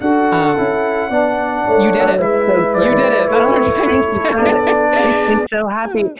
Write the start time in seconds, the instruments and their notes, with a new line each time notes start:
0.00 tuba D4, trombone F#4, horn A4, trumpet F#5
0.56 tuba C#4, trombone E4
1.09 tuba B3, trombone D4, horn D5
1.65 tuba A3, horn C#5
2.17 tuba G#3, trombone E4, horn B4, trumpet E5
2.74 trumpet D5
3.27 tuba A3, trumpet C#5
3.82 horn A4
4.36 tuba B3, trombone D4, trumpet D5
4.93 horn G#4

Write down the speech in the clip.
um, You did oh, it. That's so great. You did it. That's what I'm Oh, trying thank to you. say. God, it makes me so happy.